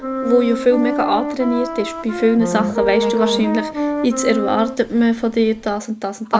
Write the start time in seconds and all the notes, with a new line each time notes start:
0.00 C4
0.68 D4
1.38 E4
2.07 F4
2.38 F3
2.73 A#3
3.41 D#4
3.73 D4
4.09 C4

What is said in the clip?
wo ja viel mega antrainiert ist. Bei vielen mhm, Sachen weißt mega, du wahrscheinlich, jetzt erwartet man von dir das und das und das.